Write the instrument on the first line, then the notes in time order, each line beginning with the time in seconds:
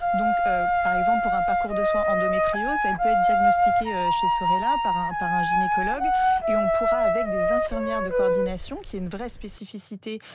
flute
0.00 F5
1.69 D#5
2.53 G#5
2.97 F5
3.84 A#5
5.09 G#5
5.97 F#5
6.41 E5
7.25 D#5
7.70 C#5
8.09 B4